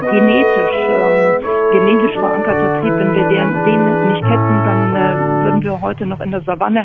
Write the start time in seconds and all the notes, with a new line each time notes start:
0.00 B3 F#4 B4 D#5
0.38 A3
0.71 G#3 B3 E5
1.42 A3 E4 A4 C#5
2.12 F#3 D4 D5
2.48 D3 F#4
2.81 E3 E4 B4
3.16 D4
3.35 C#4
3.53 D4 G#4
4.21 A2 C#4 E4 A4
4.92 D3 D4 F#4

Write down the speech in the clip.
genetisch ähm, genetisch verankerter Trieb. Wenn wir den, den nicht hätten, dann äh, würden wir heute noch in der Savanne